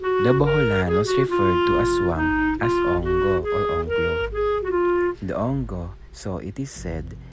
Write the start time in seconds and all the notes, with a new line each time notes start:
0.00 F#4
0.42 A#4
0.86 G#4
1.04 F#4
1.28 F4
2.13 D#4
2.58 F4
3.01 F#4
3.41 G#4
3.86 A#4
4.31 G#4
4.62 F#4
4.70 F4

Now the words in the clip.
the Boholanos referred to aswang as ongo or onglo. The ongo, so it is said,